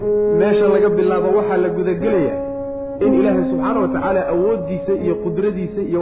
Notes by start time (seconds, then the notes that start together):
0.00 G#3
2.00 C#4
3.02 C4
3.98 C#4
4.99 G#3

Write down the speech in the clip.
meesha laga bilaabo waxaa la gudagelayaa in ilaahay subxaana wa tacaala awooddiisa iyo qudradiisa iyo